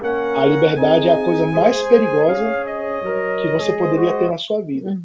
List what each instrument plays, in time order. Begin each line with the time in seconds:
0.00 tuba A#3, trombone C#4, horn A#4, trumpet F#5
0.75 tuba C4, trombone D#4, horn G#4, trumpet G#5
1.52 tuba G#3, trombone G#4, horn C5
2.27 tuba C#4, horn C#5, trumpet F5
2.66 trumpet D#5
3.02 tuba F#3, trombone A#4
3.58 tuba G#3, trombone G#4
3.79 horn C5
3.96 trombone F#4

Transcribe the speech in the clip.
a liberdade é a coisa mais perigosa que você poderia ter na sua vida, uhum.